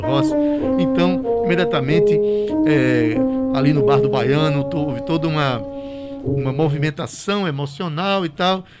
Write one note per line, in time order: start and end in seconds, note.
0.02 0.30 D#4
0.30 0.61 D4
0.62 1.24 C4
1.24 1.86 A#3
1.89 2.49 G#3
2.49 3.11 D#4
3.14 3.74 C4
3.74 4.37 G#3
4.37 6.24 C#4
6.26 6.88 C#3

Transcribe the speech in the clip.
Rossi. Então, imediatamente, é, ali no Bar do Baiano, houve toda uma, uma movimentação emocional e tal,